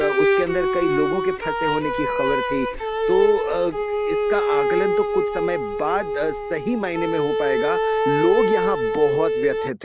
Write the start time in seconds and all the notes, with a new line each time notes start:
0.00 G4
0.47 F#4
1.40 A#4
1.81 B4
2.79 A4
3.70 G#4
6.93 A4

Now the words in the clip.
उसके अंदर कई लोगों के फंसे होने की खबर थी। तो इसका आकलन तो कुछ समय बाद सही मायने में हो पाएगा। लोग यहाँ बहुत व्यथित